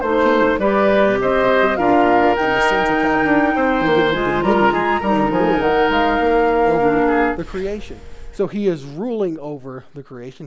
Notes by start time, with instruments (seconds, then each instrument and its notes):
0.00 bassoon A3, clarinet D#4, flute C5, oboe C5
0.58 bassoon G3, clarinet G4, oboe B4, flute D5
1.20 bassoon C4, oboe C5, flute D#5
1.76 bassoon D4, clarinet F4, oboe A#4, flute F5
2.35 bassoon D#4, clarinet D#4, flute G5
3.24 bassoon D4
3.55 bassoon C4, oboe C5
3.85 bassoon A#3
4.11 bassoon G#3, clarinet F4, flute G#5
4.42 bassoon G3, oboe A#4, flute A#5
4.70 bassoon G#3, oboe G#4
5.00 bassoon G3, clarinet D#4, oboe A#4
5.30 bassoon F3, flute G#5
5.59 bassoon D#3, flute F#5
5.89 bassoon G#3, flute F5
6.19 bassoon A#3
6.77 clarinet D4
7.07 oboe G#4